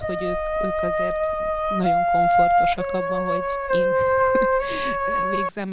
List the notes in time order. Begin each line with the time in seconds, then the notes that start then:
0.00 D#5
1.82 F5
2.77 C#5
3.68 C5
4.59 C#5